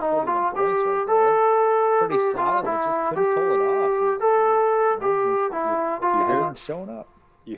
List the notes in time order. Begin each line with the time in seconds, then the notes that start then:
0.00 D#4
0.26 F4
0.55 G4
1.07 A4
2.09 G4
2.37 F4
2.65 E4
3.15 G4
4.20 A4
5.01 G4
5.51 E4
6.01 F4